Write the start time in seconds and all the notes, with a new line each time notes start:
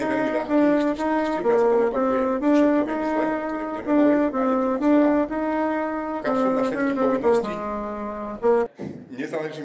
0.00 D#4
0.47 D4
0.97 D#4
1.43 A#3
1.94 C4
2.40 D4
2.86 D#4
3.85 D4
4.32 C4
4.79 D4
5.29 D#4
6.24 C4
6.73 C#4
6.95 C4
7.22 A#3
7.42 G#3
8.41 A#3